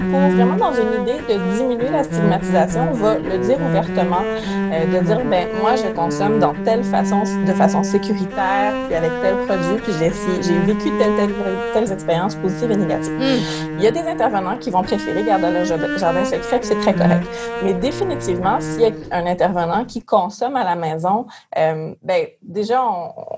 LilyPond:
\new Staff \with { instrumentName = "cello" } { \time 4/4 \tempo 4 = 101 fis4 b4 ais4 dis8 e8 | fis8 e8 dis8 b,8 e8 fis8 a8 g8 | fis8 e16 d16 a4 d4 g4~ | g2 c'4 b4 |
c'8 ais8 gis8 g8 gis4 ais4 | dis1~ | dis4 dis'4. d'8 c'8 ais8 | gis8 f8 ais4 ais,4 dis4 | }